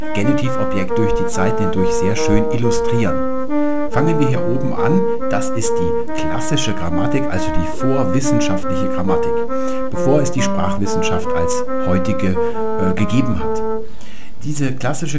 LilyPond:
\new Staff \with { instrumentName = "bassoon" } { \time 4/4 \tempo 4 = 139 dis'8 d'8 c'4 ais4 a4 | ais4 dis4 ais4 c'4 | d'4 a4 f4 ais4 | c'4 ais4 dis'2 |
d'4 dis'4 c'4 d'4 | c'4 ais4 c'4 f4 | g4 a4 b4 c'4~ | c'8 ais8 a4 gis4 a4 | }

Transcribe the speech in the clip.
Genitivobjekt durch die Zeit hindurch sehr schön illustrieren. Fangen wir hier oben an. Das ist die klassische Grammatik, also die vorwissenschaftliche Grammatik, bevor es die Sprachwissenschaft als heutige äh, gegeben hat. Diese klassische